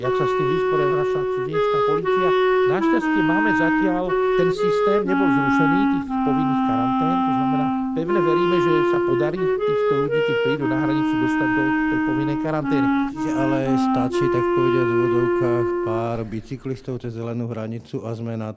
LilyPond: \new Staff \with { instrumentName = "clarinet" } { \time 4/4 \tempo 4 = 119 fis'2. gis'4 | fis'4. e'8 dis'2 | fis'4 gis'4 cis'2 | c'1 |
f'2~ f'8 fis'8 gis'4 | ais'4 dis'2.~ | dis'4 cis'4 dis'4 c'4 | f'1 | }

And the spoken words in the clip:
Jak sa s tým vysporiada naša cudzinecká policia. Našťastie máme zatiaľ, ten systém nebol zrušený, tých povinných karantén, to znamená, pevne veríme, že sa podarí týchto ľudí, keď prídu na hranicu, dostať do tej povinnej karantény. Čiže ale stačí, tak povediať v úvodovkách, pár bicyklistov cez zelenú hranicu a sme na